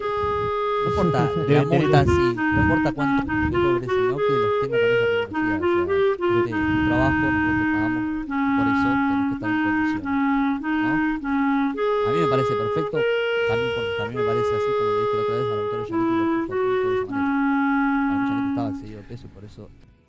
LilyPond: \new Staff \with { instrumentName = "clarinet" } { \time 4/4 \tempo 4 = 102 gis'2. fis'8 f'8 | dis'4 cis'8 dis'8 f'8 fis'8 gis'4 | ais'4 dis'8 f'8 g'8 f'8 dis'4~ | dis'2 cis'2 |
dis'4 cis'4 dis'4 cis'4 | gis'2 ais'2 | gis'2. e'4 | fis'4 cis'2. | }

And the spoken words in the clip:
No importa la multa en sí, no importa cuánto es lo que cobre, sino que los tenga con esa rigurosidad. O sea, este es tu trabajo, nosotros te pagamos, por eso tenés que estar en condiciones. ¿no? A mí me parece perfecto, también, por- también me parece así como lo dije la otra vez, al autor Giannitti lo puso a punto de esa manera. Para mí Giannitti estaba excedido de peso y por eso